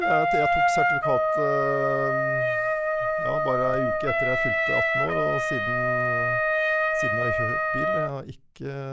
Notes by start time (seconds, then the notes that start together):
0.00 F5
1.01 D#5
4.06 E5
5.08 D#5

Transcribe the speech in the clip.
Jeg, jeg tok sertifikat ja, bare ei uke etter jeg fylte 18 år, og siden siden har jeg kjørt bil. Jeg har ikke,